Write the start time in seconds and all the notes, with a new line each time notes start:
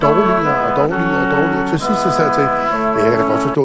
0.00 A3 E4 C#5
0.43 G#3 B3 B4
0.88 F#3 C#4 F#4 A4
1.77 G#3 B3 E4 B4
2.70 A3 C#5
3.12 C#4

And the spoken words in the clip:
dårligere og dårligere og dårligere. Til sidst så sad jeg tænkte, ja, jeg kan da godt forstå,